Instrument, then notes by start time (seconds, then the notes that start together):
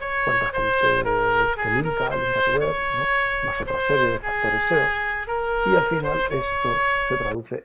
oboe
0.00 C#5
0.53 C5
1.04 A#4
1.56 G#4
1.83 A#4
2.10 C5
2.60 C#5
3.66 C5
4.22 G#4
5.27 A#4
6.03 C5
6.29 C#5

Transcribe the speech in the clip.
cuánta gente te linka, linka tu web, ¿no? Más otra serie de factores SEO. Y al final esto se traduce